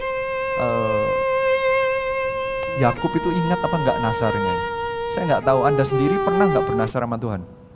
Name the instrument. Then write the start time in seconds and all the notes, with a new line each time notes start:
violin
0.00 C5
2.96 A#4
5.41 G#4
5.89 G4